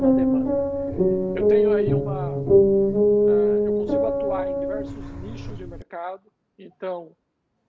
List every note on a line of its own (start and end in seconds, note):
0.00 0.45 C4
0.45 0.92 C#4
0.97 1.39 F#3
1.39 1.86 G#3
1.87 2.45 C#3
2.48 2.93 G3
2.93 3.87 G#3
3.88 4.82 C#4